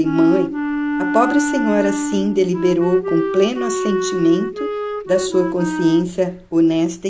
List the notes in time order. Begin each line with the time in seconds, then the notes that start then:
0.00 C#4
0.49 D4
2.50 E4
2.76 F#4
3.01 G4
3.52 F#4
4.52 G#4
5.04 F#4
5.29 E4
5.54 D#4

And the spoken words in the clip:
e mãe, a pobre senhora assim deliberou com pleno assentimento da sua consciência honesta